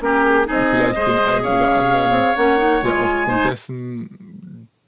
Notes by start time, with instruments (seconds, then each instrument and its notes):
0.00 bassoon A#3, clarinet C#4, oboe G4, flute A#4
0.24 flute G#4
0.44 bassoon C4, clarinet D#4, oboe G#4
0.51 flute D#5
0.95 bassoon G#3, clarinet G#4, oboe C5
1.42 bassoon C#4, oboe C#5, flute F5
2.09 bassoon C4
2.36 bassoon A#3, clarinet C#4, flute F#5
2.57 clarinet D#4
2.81 bassoon G#3, clarinet F4, flute G#5
3.28 clarinet D#4, oboe C5